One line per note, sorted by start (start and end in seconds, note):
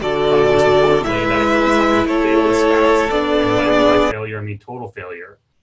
0.00 1.04 D3
0.00 1.03 F#4
0.00 1.05 A4
0.00 1.03 D5
1.03 2.05 G#3
1.03 3.09 E4
1.03 2.08 B4
1.03 2.06 E5
2.05 3.08 A3
2.05 3.63 A4
2.05 3.10 C#5
3.10 4.11 B3
3.10 4.11 D4
3.10 4.11 D5
3.63 4.11 G#4